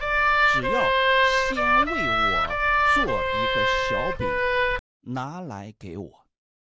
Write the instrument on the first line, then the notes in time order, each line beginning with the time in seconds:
oboe
0.00 D5
0.62 C5
1.55 D5
1.85 E5
2.49 D5
3.06 C5
4.19 B4